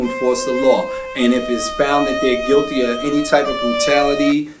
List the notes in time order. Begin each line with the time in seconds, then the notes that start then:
0.03 C5
1.17 D#5
3.45 D5
4.02 D#5